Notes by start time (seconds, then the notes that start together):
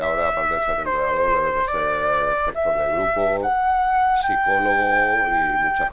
0.00 E5
0.85 C5
1.67 D5
2.54 E5
3.41 F#5
4.22 G5